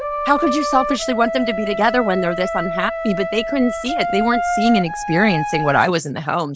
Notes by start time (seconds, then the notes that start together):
0.00 D5
0.98 E5
3.87 F5
4.84 G#5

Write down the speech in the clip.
how could you selfishly want them to be together when they're this unhappy? But they couldn't see it. They weren't seeing and experiencing what I was in the home.